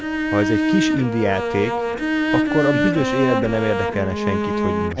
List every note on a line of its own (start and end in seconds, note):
0.00 0.98 D#4
0.99 1.98 A#3
1.98 2.46 D#4
2.46 2.94 D4
2.94 3.43 C4
3.45 3.93 A#3
3.93 4.91 G#3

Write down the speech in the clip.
Ha ez egy kis indie játék, akkor a Igen. büdös életben nem érdekelne senkit, hogy most